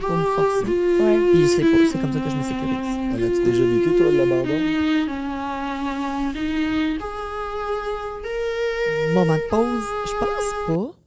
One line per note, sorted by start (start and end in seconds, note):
0.00 0.63 G4
0.66 1.61 F4
1.61 1.91 E4
1.91 3.17 C4
3.18 4.44 F4
4.44 5.07 D#4
5.07 6.33 C#4
6.34 6.97 D#4
7.00 8.24 G#4
8.24 9.50 A#4
9.50 10.75 G#4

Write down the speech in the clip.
pas me forcer. Ouais. Puis c'est pas- c'est comme ça que je me sécurise. En as-tu déjà vécu, toi, de l'abandon? Moment de pause, je pense pas,